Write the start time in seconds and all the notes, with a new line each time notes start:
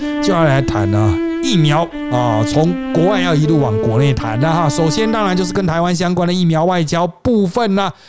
0.00 D4
0.37 E4
1.92 D4
2.64 C4
3.42 A3
4.18 D4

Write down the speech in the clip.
就要来谈呢。疫苗啊，从国外要一路往国内谈的哈。首先，当然就是跟台湾相关的疫苗外交部分呢。